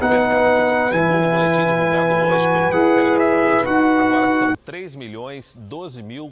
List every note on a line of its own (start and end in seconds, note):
0.00 0.91 B3
0.00 0.91 D#4
0.00 4.55 B4
0.00 0.91 F#5
0.91 2.73 E3
0.91 2.28 E4
0.91 2.71 G#5
2.29 2.72 F#4
2.71 3.64 E4
2.71 3.63 G#4
2.71 3.17 F#5
3.18 3.64 E5
3.64 4.55 D#4
3.64 4.55 F#4
3.64 4.55 F#5